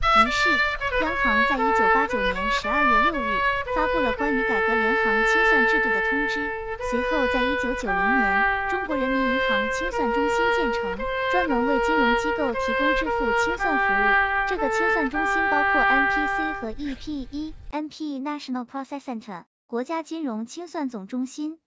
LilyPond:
\new Staff \with { instrumentName = "oboe" } { \time 4/4 \tempo 4 = 115 e''8 d''4 cis''16 b'16 cis''4 a'4 | b'8 cis''8 d''4 cis''4 b'4 | a'1~ | a'4 b'2 g'4~ |
g'4 c''2 ais'4~ | ais'4 c''4 ais'2 | c''4 ais'4 g'2 | a'4 g'2. | }